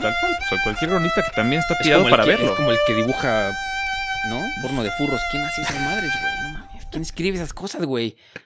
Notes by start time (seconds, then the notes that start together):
0.00 F5
0.39 G5
0.76 F5
0.88 E5
1.32 F5
2.19 D5
3.07 G5
4.84 F5
5.74 G5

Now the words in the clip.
tal cual. Pues cualquier cronista que también está Es el para que, verlo. es como el que dibuja, ¿no? Porno de furros. ¿Quién hace esas madres, güey? No mames. ¿Quién escribe esas cosas, güey?